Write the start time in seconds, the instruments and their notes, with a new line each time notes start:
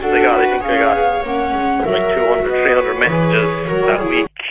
0.00 double bass D4, viola F#4 A4, flute F#5
0.33 viola B4
0.60 double bass C#4, viola G#4 C#5, flute F5
0.91 double bass B3
1.22 double bass A#3, viola C#4, flute F#5
1.52 double bass G#3
1.84 double bass F#3, viola F#4 A#4, flute E5
2.42 double bass B3, viola B4
2.49 flute D#5
2.76 flute C#5
3.06 double bass E3, viola G#4
3.65 double bass F#3, viola F#4 A#4
3.97 viola E4 G#4